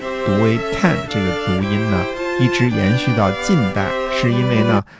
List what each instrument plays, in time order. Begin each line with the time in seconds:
0.00 cello C4, viola G4, violin C5 E5
0.51 cello C#4, viola A4, violin E5
0.82 viola A#4
1.05 cello D4, viola A4, violin D5 F5
1.61 cello E4, viola G4, violin C5 G5
2.13 cello F4, viola F4, violin A5
2.68 cello B3, viola D4, violin D5 G5
3.21 viola G4, violin F5
3.75 cello C4, violin C5 E5
4.27 cello G3, violin B4 D5
4.55 viola F4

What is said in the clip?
读为 ten 这个读音呢，一直延续到近代，是因为呢，